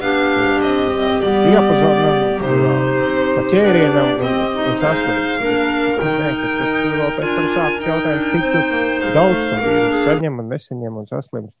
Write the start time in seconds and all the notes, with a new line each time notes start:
0.00 B3 D4 G4 F5
0.61 C4 D#5
0.92 C4
1.21 G3 B3 D5
2.40 C3 D#4 C5
2.99 C4
3.60 B3 D4 D5
4.19 C4 D#5
4.53 D#4
4.79 G#3 C5 F5
5.39 A#3 D4 A#4
5.98 D#3 D#4 G5
6.61 D#4
7.19 D4 F4 G#5
7.79 D#4 G5
8.10 D4
8.40 C4 C5
8.69 A#3
9.01 G#3 F5
9.27 A3
9.59 A#3 D4 A#4
9.90 G#4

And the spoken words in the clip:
tajā, tajā diapazonā, nu, tajā pa ķērienam un, un, un saslimsi. Bet kad, nē, tad, tur vēl pēc tam sākas jautājums, cik tu daudz to vīrusu saņem un nesaņem un saslimst.